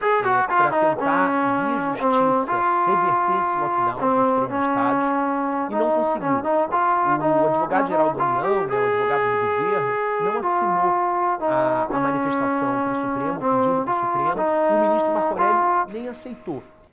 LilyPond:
\new Staff \with { instrumentName = "trombone" } { \time 4/4 \tempo 4 = 121 gis'8 fis'8 f'8 dis'8 cis'2 | c'4 f'2. | c'4 cis'2~ cis'8 dis'8~ | dis'8 cis'8 dis'8 f'4 dis'4 cis'8 |
dis'8 f'8 g'8 gis'2~ gis'8~ | gis'4 f'2 dis'4 | cis'2. c'4 | f'4 dis'2 f'4 | }